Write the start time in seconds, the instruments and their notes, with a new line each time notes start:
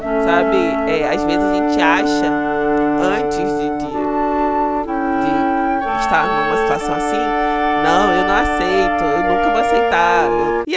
0.00 bassoon A3, clarinet C#4, oboe A4, flute E5
0.97 bassoon D4, clarinet D4, flute F#5
1.97 bassoon D3
3.89 bassoon D4, clarinet F#4, flute A5
4.84 bassoon C#4, clarinet E4, flute G5
5.79 bassoon A3, clarinet A4, oboe C#5
6.78 bassoon D4, oboe D5, flute F#5
8.70 flute F5
9.22 clarinet A#4
9.68 bassoon A#3
9.90 flute G#5
10.15 clarinet F4